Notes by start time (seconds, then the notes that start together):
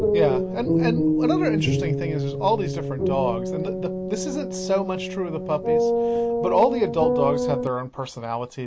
0.00 G#3
0.27 F#3
0.66 E3
0.94 D#3
1.65 C#3
2.99 F#3
5.64 A#3
6.99 B3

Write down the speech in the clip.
Yeah, and and another interesting thing is there's all these different dogs, and the, the this isn't so much true of the puppies, but all the adult dogs have their own personality.